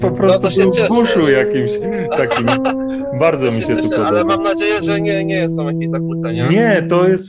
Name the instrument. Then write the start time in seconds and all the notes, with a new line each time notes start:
tuba
0.00 B2
0.60 B3
0.91 A#3
1.22 G#3
1.81 A#3
2.43 C4
2.98 C#4
3.63 D#4
4.18 E4
4.78 E3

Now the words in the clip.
po prostu no był w buszu jakimś takim. Bardzo mi się to podoba. Ale mam nadzieję, że nie, nie są jakieś zakłócenia. Nie, to jest